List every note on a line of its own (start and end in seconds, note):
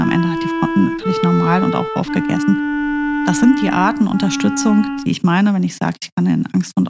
0.00 1.00 E4
1.00 2.02 A4
2.05 4.07 D4
4.07 5.07 C#4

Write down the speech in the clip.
Am Ende hat die völlig normal und auch aufgegessen. Das sind die Arten Unterstützung, die ich meine, wenn ich sage, ich kann den Angsthund